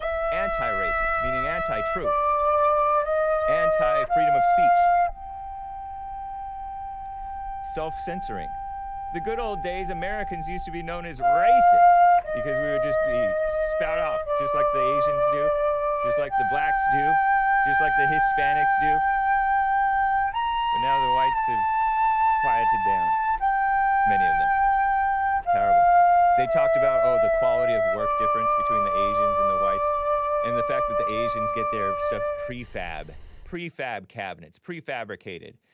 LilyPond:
\new Staff \with { instrumentName = "flute" } { \time 4/4 \tempo 4 = 59 e''2 d''4 dis''4 | f''4 g''2.~ | g''2. f''4 | dis''2 d''2 |
g''1 | ais''4 a''2 g''4~ | g''4 f''4 e''4. d''8~ | d''1 | }